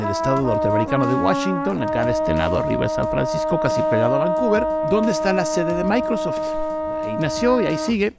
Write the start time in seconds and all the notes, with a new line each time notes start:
0.00 E4
0.43 D#4
0.86 C#4
1.75 D#4